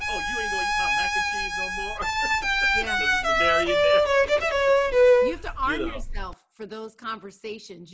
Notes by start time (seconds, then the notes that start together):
0.00 G#5
2.02 A5
2.41 G5
2.86 F#5
3.23 E5
3.66 D5
4.06 C#5
4.28 D5
4.40 E5
4.51 C#5
4.91 B4